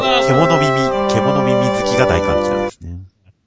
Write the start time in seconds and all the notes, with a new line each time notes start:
0.00 C3 G4 C5 E5
0.90 G3 D5
1.80 G2 B4
2.29 F4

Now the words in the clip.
獣耳、獣耳好きが大歓喜なんですね。